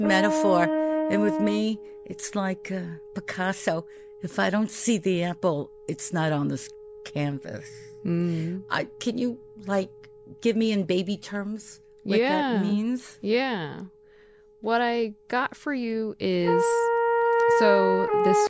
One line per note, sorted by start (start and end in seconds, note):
0.02 1.65 D#4
1.65 16.43 G#4
16.43 18.08 A#4
18.08 18.47 G#4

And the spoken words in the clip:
metaphor, and with me, it's like uh, Picasso if I don't see the apple, it's not on this canvas. Mm. I can you like give me in baby terms what Yeah. that means? Yeah. What I got for you is so this